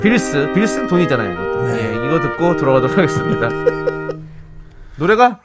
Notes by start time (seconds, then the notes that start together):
0.00 C4 D#4 G4 D#5
0.92 B3 G#4
1.15 F4
1.35 A#3 G4 A#4
1.82 F4
1.92 D5
2.37 D#3 G4 D#5